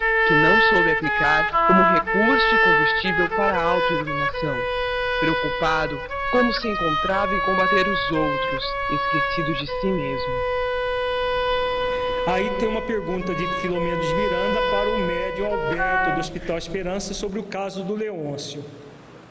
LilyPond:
\new Staff \with { instrumentName = "oboe" } { \time 4/4 \tempo 4 = 118 a'2 gis'4 e'4 | a'2 gis'8 a'8 b'4 | cis''8 b'2.~ b'8 | cis''4 dis''4 cis''2 |
c''4 cis''2 b'4~ | b'1~ | b'2 cis''4 b'4~ | b'2~ b'8 ais'8 fis'4 | }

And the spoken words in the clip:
que não soube aplicar como recurso e combustível para a autoiluminação. Preocupado como se encontrava em combater os outros, esquecido de si mesmo. Aí tem uma pergunta de Filomeno de Miranda para o médio Alberto do Hospital Esperança sobre o caso do Leôncio.